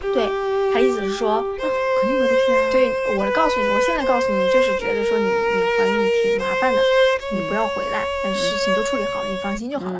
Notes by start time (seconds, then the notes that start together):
0.01 G4
1.58 C5
3.18 B4
4.00 C5
4.80 A#4
6.38 C5
7.19 C#5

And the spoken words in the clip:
对，她的意思是说，那肯定回不去啊。，对我告诉你，我现在告诉你，就是觉得说你你怀孕挺麻烦的，你不要回来，但是事情都处理好了，你放心就好了。